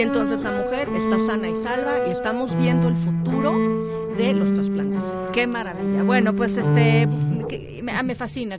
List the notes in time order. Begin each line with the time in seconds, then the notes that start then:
0.00 C#4
0.43 B3
0.86 A3
1.67 B3
2.48 E3
3.31 A3
4.13 G3
4.95 F#3
5.77 G3
6.61 D3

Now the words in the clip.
entonces la mujer está sana y salva y estamos viendo el futuro de los trasplantes de órganos. Qué maravilla. Bueno, pues este me, ah, me, fascina